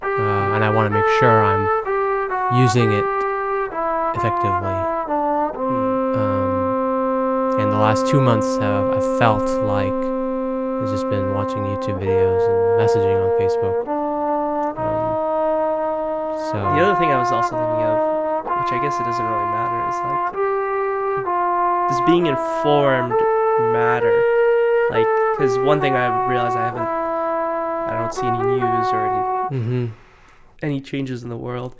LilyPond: \new Staff \with { instrumentName = "trombone" } { \time 4/4 \tempo 4 = 65 g'4 a'4 g'8 fis'8 g'4 | e'8 f'8 e'8 d'8 c'2~ | c'1~ | c'4 ais2 d'4 |
dis'2 f'4 dis'4 | f'2 g'4 f'4 | e'4 a'4 ais'4 a'8 g'8 | fis'4 e'4. fis'16 g'16 fis'4 | }